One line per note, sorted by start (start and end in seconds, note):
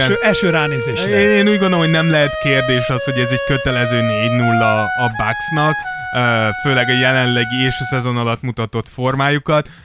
0.05 1.09 A#4
1.09 1.46 C5
1.46 2.19 C#5
2.19 2.92 D#5
2.94 3.67 C#5
3.67 4.40 D#5
4.40 4.75 F5
4.75 5.12 F#5
5.13 5.83 G#5
5.83 8.03 F#5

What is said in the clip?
első, első ránézésre. Én, én úgy gondolom, hogy nem lehet kérdés az, hogy ez egy kötelező 4-0 a, a Bucksnak, főleg a jelenlegi és a szezon alatt mutatott formájukat.